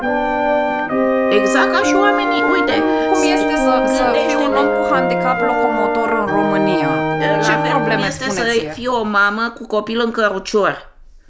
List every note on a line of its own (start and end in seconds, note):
0.00 0.90 B3
0.00 0.90 D4
0.00 0.90 D5
0.00 0.89 G5
0.89 1.79 C4
0.89 1.77 G4
0.89 2.24 C5
0.89 1.78 D#5
1.77 2.71 D4
1.77 2.67 F4
1.77 2.68 F5
2.24 3.58 A#4
2.68 5.37 D#4
2.68 3.16 D#4
2.68 4.47 G5
3.16 3.57 D4
3.57 4.01 C4
3.57 5.37 C5
4.04 4.48 A#3
4.48 4.91 G#3
4.48 6.26 F5
4.91 5.36 F3
5.36 6.26 A#3
5.36 6.27 D4
5.36 8.06 A#4
6.26 8.05 D#3
6.26 7.18 D#4
6.26 8.05 G5
7.18 8.07 D4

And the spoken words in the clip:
Exact ca și oamenii, uite, Cum, cum este să, să fii un gândește-te- om cu handicap locomotor în România? la Ce fel probleme cum îți este spune să ție? fii o mamă cu copil în cărucior?